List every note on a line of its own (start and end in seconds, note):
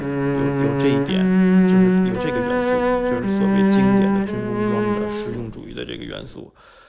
0.00 1.07 C#3
1.07 2.14 F#3
2.15 3.22 B3
3.22 4.26 G3
4.26 5.33 G#3